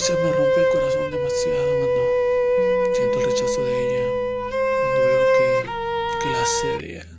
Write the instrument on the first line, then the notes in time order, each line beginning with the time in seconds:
violin
0.00 C5
1.11 B4
4.50 C5
5.66 A#4